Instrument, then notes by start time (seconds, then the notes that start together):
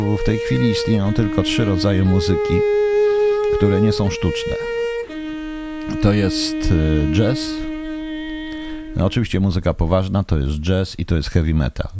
viola
0.00 A#4
1.04 D#4
2.05 G#4
4.04 A#4
5.08 D#4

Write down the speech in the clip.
w tej chwili istnieją tylko trzy rodzaje muzyki, które nie są sztuczne. To jest e, jazz, no, oczywiście muzyka poważna to jest jazz i to jest heavy metal.